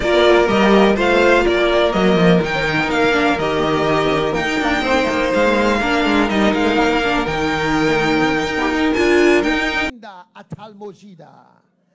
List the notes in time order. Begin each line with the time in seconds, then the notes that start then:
0.00 A#3 F4 A#4 D5
0.47 G3 G4 D#5
0.95 A3 F4 C5 F5
1.45 A#3 A#4 D5
1.92 F#3 A#3 D#5
2.15 F3
2.42 D#3 D#4 G5
2.90 A#3 F5
3.11 D4
3.38 D#3 G4 D#5
4.33 D#4 G5
4.59 D4
4.82 C4 C5
5.09 A#3
5.34 G#3 F5
5.80 A#3 D4 A#4
6.05 G#3
6.28 G3 D#4 D#5
6.53 G#3 F5
6.77 A#3
7.04 D4
7.26 D#3 D#4 G5
8.43 D#4
8.60 G4
8.70 D#4
8.93 D4 F4 G#5
9.43 D#4 G5